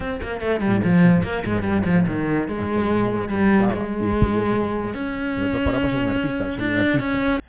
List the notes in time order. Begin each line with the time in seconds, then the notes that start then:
0.00 C4
0.21 A#3
0.40 A3
0.60 G3
0.84 F3
1.23 A#3
1.45 G#3
1.62 G3
1.85 F3
2.06 D#3
2.48 G#3
3.28 G3
3.73 G#3
4.94 C#4
6.59 D4
6.99 C#4